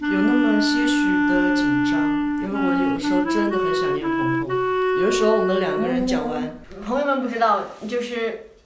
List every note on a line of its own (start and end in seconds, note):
0.00 2.48 D4
2.50 2.99 C#4
3.00 3.24 D4
3.24 3.49 E4
3.49 3.98 F#4
4.00 4.46 E4
4.46 5.95 F#4